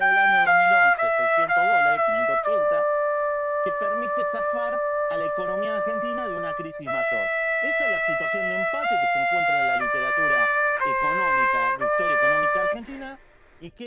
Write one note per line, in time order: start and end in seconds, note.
0.00 0.46 G5
0.46 0.95 F5
0.97 1.46 E5
1.48 1.97 F5
1.97 2.43 E5
2.43 6.86 D5
6.86 8.81 E5
8.81 9.80 F5
9.80 10.78 D5
10.79 11.78 C5
11.80 12.78 D5